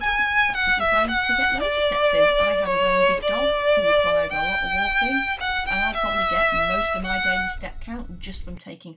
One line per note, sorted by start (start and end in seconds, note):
0.00 0.54 G#5
0.54 0.80 F#5
0.80 1.07 E5
1.08 1.59 F#5
1.59 2.65 D5
2.65 3.19 C#5
3.22 4.29 D5
4.29 5.37 G5
5.40 5.66 F#5
5.66 5.93 G5
5.93 7.01 E5
7.03 7.57 F#5